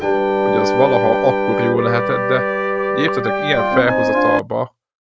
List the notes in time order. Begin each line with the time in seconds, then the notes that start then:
0.00 G3 D4 B4 G5
1.78 G4 D5
3.23 D5 G5
3.56 F4
3.70 C4
3.83 D#4 C5 G#5
4.13 D4 F4